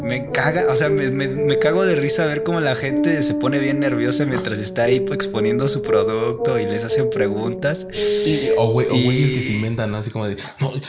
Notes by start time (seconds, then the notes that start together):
0.00 C#4
0.30 B3
0.57 A3
0.84 G3
1.35 A3
2.88 D4
4.30 F#3
4.83 G3
5.32 G#3
5.84 A3
6.38 A#3
6.88 A3
7.14 G3
7.41 F#3
7.94 G#3
8.42 A3